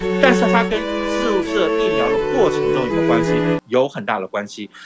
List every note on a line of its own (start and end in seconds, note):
0.00 0.70 F#3
0.00 0.70 F#4
0.00 0.72 A4
0.00 0.70 C#5
0.70 1.42 G#3
0.70 2.17 E4
0.70 1.44 B4
0.70 1.42 D5
1.44 2.17 A3
1.44 2.88 A4
1.44 2.15 C#5
2.15 2.89 D3
2.15 2.90 F#4
2.15 3.59 B4
2.88 3.59 E3
2.88 3.25 E4
2.88 3.59 G#4
3.25 3.59 D4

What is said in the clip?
但是它跟注射疫苗的过程中有没有关系？有很大的关系。